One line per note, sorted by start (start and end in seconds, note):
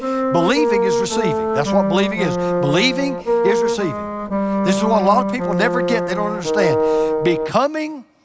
0.00 0.54 C4
0.54 1.07 A#3
1.09 1.63 A3
1.64 2.15 G3
2.15 3.22 F3
3.24 3.76 A#3
3.76 4.29 G#3
4.29 5.36 G3
5.37 6.42 F3
6.42 7.50 D#3